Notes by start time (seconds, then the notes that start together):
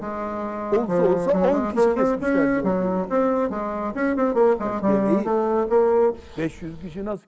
0.00 G#3
0.87 F3
1.32 F#3
1.51 G#3
1.75 A#3
1.95 C4
2.21 C#4
2.63 F#3
3.09 C4
3.49 G#3
3.94 C#4
4.16 C4
4.34 A#3
4.59 G#3
4.81 G3
5.23 A3
5.69 A#3